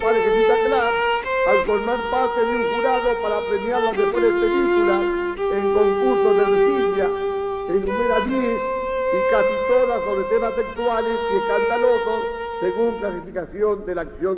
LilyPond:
\new Staff \with { instrumentName = "violin" } { \time 4/4 \tempo 4 = 145 a'2 ais'4 c''4 | ais'1~ | ais'4 a'8 g'8 f'2~ | f'4 g'2.~ |
g'2. b'4 | c''1~ | c''2 ais'2~ | ais'1 | }